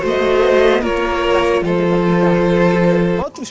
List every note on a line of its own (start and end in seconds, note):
0.00 0.81 A3
0.00 0.80 F#4
0.00 0.81 C5
0.07 0.84 D#5
0.81 1.61 A#3
0.81 3.22 F4
0.81 1.61 A#4
0.81 1.64 C#5
1.61 3.21 F3
1.61 3.23 A4
1.61 3.23 C5